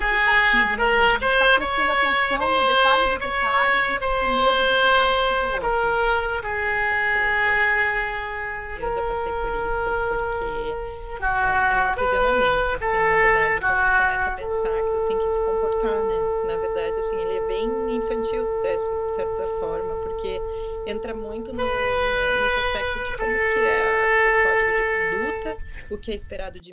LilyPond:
\new Staff \with { instrumentName = "oboe" } { \time 4/4 \tempo 4 = 75 gis'4 ais'8 c''8 cis''4 c''4 | cis''4 c''2 ais'4 | gis'2. ais'4~ | ais'2 fis'4 b'4 |
a'4 fis'4 a'2~ | a'1~ | a'2. b'4~ | b'4 a'2. | }